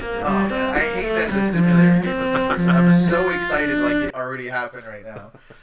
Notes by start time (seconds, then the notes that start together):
0.00 A#3
0.27 G3
0.49 C4
0.77 A#3
1.03 A3
1.30 G3
1.52 F3
2.05 C4
2.56 F3
3.10 F4
3.57 D4